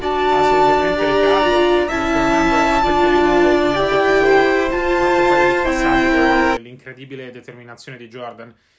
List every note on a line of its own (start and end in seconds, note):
0.00 1.88 D4
0.00 0.94 F#4
0.00 1.88 D5
0.00 0.96 A5
0.96 1.42 G4
0.96 1.91 A#5
1.42 1.88 F4
1.88 2.85 C#4
1.88 2.83 E4
1.88 2.82 E5
1.88 3.75 A5
2.82 3.78 D4
2.82 3.74 F4
2.82 4.23 D5
3.74 4.72 E4
3.74 4.67 G4
3.74 4.69 G5
4.23 6.11 C5
4.71 5.64 F4
4.71 5.65 F4
4.71 5.65 A5
5.64 6.57 C4
5.64 6.57 E4
5.64 6.57 G5
6.12 6.57 A#4